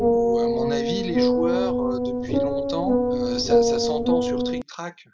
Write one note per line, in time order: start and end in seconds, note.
0.00 1.13 A#3
1.13 2.28 B3
2.31 2.86 C#4
2.86 3.44 B3
3.48 4.04 A#3
4.04 4.62 B3